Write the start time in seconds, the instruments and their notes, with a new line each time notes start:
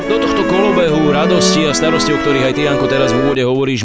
0.00 cello A3, viola C#4, violin E4 C#5
0.43 cello G#3, viola B3
0.85 cello F#3, viola A3, violin F#4 D5
1.67 cello G#3, viola B3, violin E4 E5
2.12 cello A#3, viola C#4
2.51 cello B3, viola D4, violin F#4 D5
2.96 viola E4, violin G#4